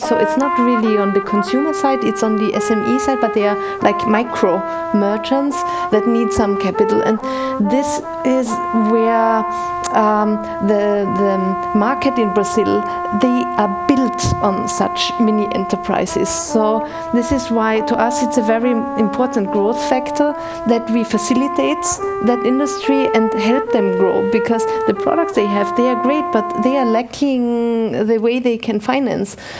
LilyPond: \new Staff \with { instrumentName = "trombone" } { \time 4/4 \tempo 4 = 71 dis'8 f'8 g'8 f'16 g'4~ g'16 gis'4 | g'8 f'8 e'4. f'8 g'4 | a'8 c'8 d'8 e'8 f'2 | e'4 f'2.~ |
f'2. e'8 d'8 | e'4 d'4 cis'4 d'4 | e'4 f'4 g'4 a'4 | ais'4 a'8 g'8 f'2 | }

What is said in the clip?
So it's not really on the consumer side, it's on the SME side, but they are like micro merchants that need some capital. And this is where um, the, the market in Brazil, they are built on such mini enterprises. So this is why to us it's a very important growth factor that we facilitate that industry and help them grow because the products they have, they are great, but they are lacking the way they can finance.